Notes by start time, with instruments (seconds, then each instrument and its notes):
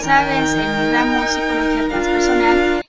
0.00 cello D#3, viola D#4, violin A#4 G5
0.98 cello D#4
1.89 cello D4, viola F4, violin F5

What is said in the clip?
sabes, en mi ramo psicología transpersonal,